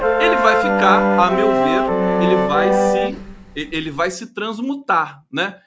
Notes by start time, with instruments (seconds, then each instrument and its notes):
0.00 cello A3, trombone A4, flute C5, clarinet F5
0.61 cello G3, trombone D4, flute B4
1.23 cello C4, trombone C4, flute G4, clarinet E5
1.87 cello F#3, flute A4, clarinet D5
2.49 cello G3, trombone B3, flute G4